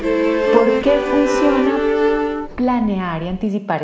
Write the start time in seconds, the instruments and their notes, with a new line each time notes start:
0.00 cello A3, viola E4, violin A4 C5
0.44 viola D4
0.64 viola C4
0.83 cello B3, viola D4, violin G4 B4
1.23 cello C4
1.64 cello D4, violin A4